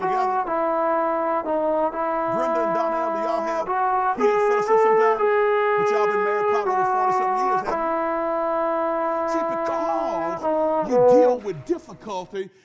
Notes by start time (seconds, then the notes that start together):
0.00 F#4
0.46 E4
1.44 D#4
1.92 E4
3.66 F#4
4.19 G#4
4.67 A4
5.18 G#4
6.65 F#4
7.69 E4
10.41 D#4
10.88 B3